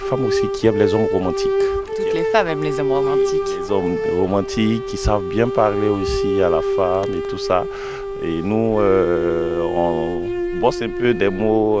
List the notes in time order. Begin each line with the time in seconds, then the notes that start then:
0.00 G4
0.61 A4
1.22 G4
1.87 A4
2.46 G4
3.68 A4
4.28 G4
8.73 F4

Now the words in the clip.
femmes aussi qui aiment les hommes romantiques. Toutes les femmes aiment les hommes romantiques. Les hommes romantiques qui savent bien parler aussi à la femme et tout ça. Et nous, euh, on bosse un peu des mots